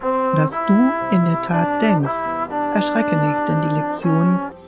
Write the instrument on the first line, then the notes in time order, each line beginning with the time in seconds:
trombone
0.01 C4
0.51 E4
1.51 D4
2.05 E4
2.50 D4
4.02 C#4